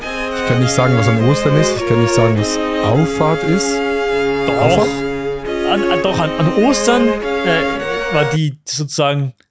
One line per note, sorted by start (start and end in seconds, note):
0.00 0.61 C4
0.00 1.50 G#4
0.00 0.88 D#5
0.00 0.30 G#5
0.31 0.60 F#5
0.61 1.18 C#4
0.61 1.20 F5
0.89 1.17 C#5
1.17 1.77 G#3
1.17 1.76 C5
1.17 1.77 D#5
1.50 1.79 F#4
1.77 2.36 A#3
1.77 2.33 F4
1.77 2.33 A#4
1.77 2.36 C#5
2.33 2.95 C4
2.33 2.92 D#4
2.33 6.60 G#4
2.33 2.94 D#5
2.94 5.45 C#4
2.94 4.12 C#4
2.94 5.44 F5
4.12 5.44 C#3
5.45 6.02 C#4
5.45 6.05 F4
5.45 5.75 D#5
5.77 6.05 C#5
6.02 6.61 C4
6.02 6.63 D#4
6.02 7.22 D#5
6.61 7.22 G#3
6.61 7.80 G#4
6.61 7.19 C5
7.20 7.81 C#4
7.20 8.36 C#5
7.20 7.78 F5
7.78 8.36 A#3
7.78 8.36 A#4
7.78 8.36 F#5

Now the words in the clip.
ich kann nicht sagen, was an Ostern ist. Ich kann nicht sagen, was Auffahrt ist. Doch. Auffahrt? An, an, doch, an, an Ostern äh, war die sozusagen